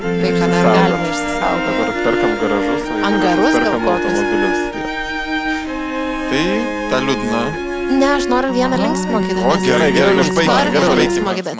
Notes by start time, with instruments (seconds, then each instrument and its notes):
0.00 cello F3, viola C4, violin A4 F5
0.95 cello A#3, viola D4, violin A#4
1.42 cello C4, viola D#4
1.93 cello D4, viola F4
2.36 cello A#3, viola D4
2.84 cello D#4, viola D#4, violin G5
3.78 cello D4, viola F4, violin G#5
4.71 viola D#4, cello D#4, violin G5
5.65 cello C4, violin C5 G#5
6.59 cello G#3
7.52 cello C#4, viola F4, violin C#5
8.46 cello F#3, viola F#4, violin A#5
10.83 viola F4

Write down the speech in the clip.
ir Tai, ką dar galima Jo, išsisaugot. dabar perkam garažus, o gal perkam automobilius. Jo. Tai ta liūdna Ne, aš noriu vieną linksmą gaidą. O gerai, gerai, užbaigime. Gerai, linksmą gaidą.